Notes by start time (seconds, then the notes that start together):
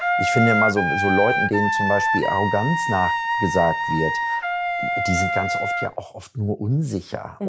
0.00 F5
0.75 G5
1.52 A5
2.21 A#5
4.42 F5